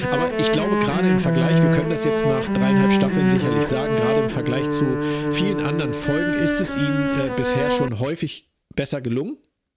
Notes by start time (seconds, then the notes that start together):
0.00 B3
0.30 A3
0.58 G#3
0.93 F#3
1.21 E3
1.83 A3
2.46 G3
3.11 F#3
3.40 D3
3.68 A3
4.32 D3
6.02 D4
6.67 C#4
7.27 B3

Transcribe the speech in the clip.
Aber ich glaube, gerade im Vergleich, wir können das jetzt nach dreieinhalb Staffeln sicherlich sagen, gerade im Vergleich zu vielen anderen Folgen ist es ihnen äh, bisher schon häufig besser gelungen.